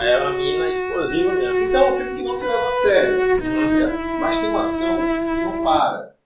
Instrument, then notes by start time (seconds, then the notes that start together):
cello
0.00 F#4
2.41 B4
2.90 F#4
3.39 D#4
3.87 E4